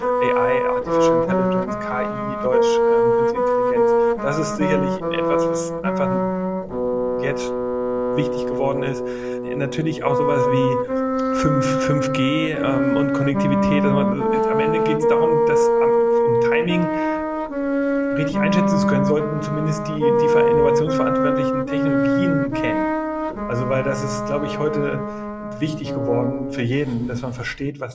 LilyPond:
\new Staff \with { instrumentName = "bassoon" } { \time 4/4 \tempo 4 = 72 b4 e8 fis8 gis4 ais4 | b8 ais8 gis8 fis8 e4 fis4 | b,1 | b4 c'2 cis'4 |
g4 a4 ais2 | dis'4 cis'4 g4 gis4 | ais4 c'4 cis'4 dis'4 | gis2. cis4 | }